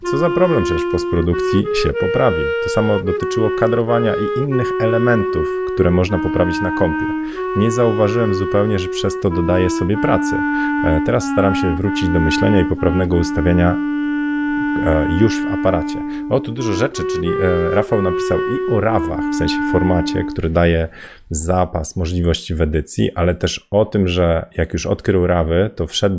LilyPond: \new Staff \with { instrumentName = "clarinet" } { \time 4/4 \tempo 4 = 94 f'2 fis'8 gis'8 ais'4~ | ais'8. gis'16 fis'4 gis'4 fis'4~ | fis'4. dis'2 fis'8~ | fis'2~ fis'8 e'4 d'8~ |
d'4. cis'4 d'4. | cis'8 d'2.~ d'8~ | d'2 e'8 fis'8 g'4 | fis'4. e'8 d'2 | }